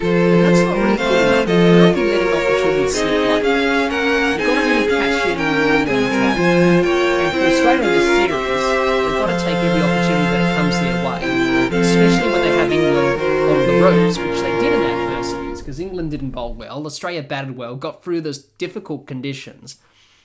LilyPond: <<
  \new Staff \with { instrumentName = "violin" } { \time 4/4 \tempo 4 = 123 c''2 f''4 dis''4 | cis''2 dis''4 f''4 | fis''4 gis''4 f''4 g''4 | gis''2 g''2 |
f''4 e''2 f''4~ | f''2. g''4 | f''2 dis''8 cis''8 c''4~ | c''4 ais'2. | }
  \new Staff \with { instrumentName = "violin" } { \time 4/4 a'4. ais'8 c''4 a'4 | ais'2 gis'2 | ais'4 gis'2 ais'4 | gis'8 ais'8 c''4 cis''4 c''4 |
gis'8 ais'8 c''2.~ | c''2.~ c''8 ais'8 | a'4 c''4 ais'2 | a'4 f'2. | }
  \new Staff \with { instrumentName = "viola" } { \time 4/4 f'2 c'4 f'4~ | f'4 fis'4 dis'4 cis'4~ | cis'4 dis'4 cis'2 | c'4 f'2 e'4 |
f'4 g'2 a'4~ | a'2. e'4 | c'4 f'2 fis'4 | f'8 dis'8 cis'2. | }
  \new Staff \with { instrumentName = "cello" } { \time 4/4 f4. g8 a4 f4 | ais2 c'4 cis'4 | ais4 c'4 cis'4 ais4 | gis8 g8 f4 ais4 c'8 cis'8~ |
cis'4 c'2 f4~ | f2. c4 | f4 a4 ais4 dis4 | f4 ais,2. | }
>>